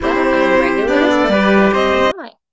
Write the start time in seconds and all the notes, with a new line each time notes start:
0.00 C4 E4 G4 C5
0.86 B3 D4 D5
1.10 A4
1.28 G3 G4 B4
1.73 C4 C5 D#5